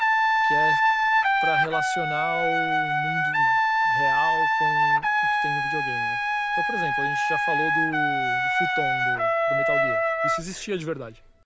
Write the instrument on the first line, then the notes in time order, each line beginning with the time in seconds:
trumpet
0.00 A5
1.24 G5
1.71 F#5
3.33 A5
5.02 G#5
7.92 F#5
9.18 E5